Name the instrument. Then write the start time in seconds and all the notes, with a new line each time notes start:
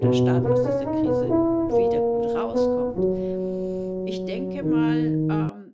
tuba
0.01 B2
0.44 B3
0.64 C#4
0.85 D#4
1.05 B3
1.29 E4
1.69 A#3
2.53 B3
2.96 F#3
4.61 D#3